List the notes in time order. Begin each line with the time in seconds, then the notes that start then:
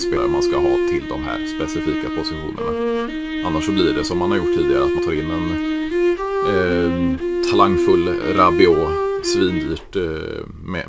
0.00 F4
1.00 D#4
2.58 A#3
3.07 D#4
4.10 F4
5.13 D#4
5.90 F4
6.17 G4
6.64 C4
7.20 F4
8.21 D#4
8.46 F4
8.70 G4
9.23 F4
9.46 D#4